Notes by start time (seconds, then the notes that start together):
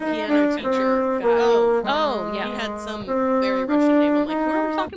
0.00 D#4
0.27 D4
0.63 C4
1.22 A#3
1.83 G#3
3.06 C4
3.67 D4
4.27 D#4